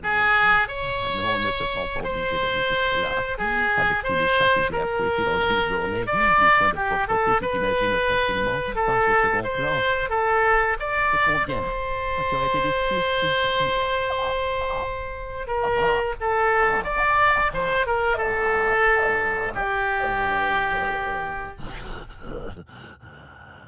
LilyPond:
\new Staff \with { instrumentName = "oboe" } { \time 4/4 \tempo 4 = 89 gis'4 cis''2 c''4~ | c''4 gis'4 c''4 ais'4~ | ais'4 d''4 g'8 a'8 b'4~ | b'4 a'4 c''4 a'4 |
d''4 c''2.~ | c''2. ais'4 | a'4 d''4 c''8 ais'8 a'4~ | a'4 g'2. | }